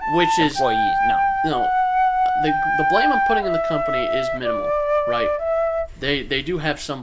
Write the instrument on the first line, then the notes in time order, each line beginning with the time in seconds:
flute
0.00 A5
0.55 G5
1.49 F#5
2.45 G5
3.42 E5
4.42 D5
5.38 E5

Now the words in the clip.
which is employees. No, no, the the blame I'm putting in the company is minimal, right? They they do have some